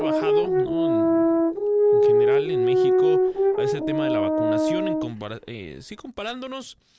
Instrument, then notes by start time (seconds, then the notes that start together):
horn
0.00 D#4
0.21 G#4
0.44 F#4
0.65 E4
1.55 G#4
2.44 F#4
3.35 G4
3.54 G#4
3.78 D#4